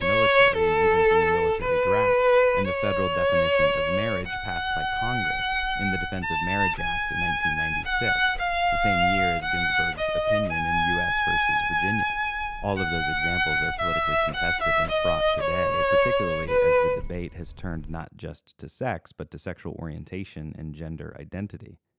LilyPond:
\new Staff \with { instrumentName = "violin" } { \time 4/4 \tempo 4 = 113 cis''4 a'2 b'4~ | b'4 cis''2. | fis''2.~ fis''8. a''16~ | a''8. gis''2 fis''4 f''16~ |
f''4.~ f''16 fis''4 dis''4 gis''16~ | gis''1 | fis''2 e''4 fis''8 e''8 | dis''4 cis''2 b'4 | }